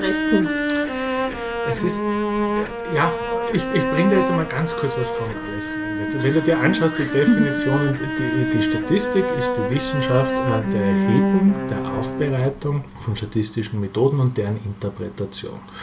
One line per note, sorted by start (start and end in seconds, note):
0.00 0.43 D#4
0.43 0.87 D4
0.87 1.31 C4
1.32 1.76 A#3
1.78 2.66 G#3
2.66 3.54 A#3
3.57 4.41 C4
4.41 5.29 A#3
5.32 7.07 D#4
7.07 7.95 D4
7.97 8.82 D#4
8.82 9.71 B3
9.74 10.62 C4
10.63 11.47 G3
11.47 12.35 C3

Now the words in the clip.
recht, Punkt. Es ist ja, ich, ich bringe da jetzt mal ganz kurz was Formales rein. Wenn du dir anschaust, die Definitionen, die, die Statistik ist die Wissenschaft äh, der Erhebung, der Aufbereitung von statistischen Methoden und deren Interpretation.